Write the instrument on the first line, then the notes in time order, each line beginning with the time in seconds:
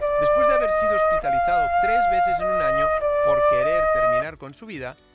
flute
0.00 D5
0.59 D#5
1.22 F5
2.39 D#5
3.00 D5
3.61 D#5